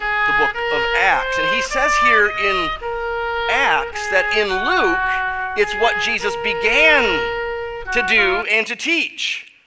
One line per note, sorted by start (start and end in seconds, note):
0.00 0.54 G#4
0.54 1.10 A#4
1.11 1.67 C5
1.70 2.22 D5
2.22 2.78 D#5
2.81 3.93 A#4
3.93 4.48 G#4
4.48 5.60 F#4
5.60 6.16 G#4
6.19 7.85 A#4
7.85 8.13 F#4
8.16 8.43 F4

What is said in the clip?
the book of Acts. And he says here in Acts that in Luke, it's what Jesus began to do and to teach.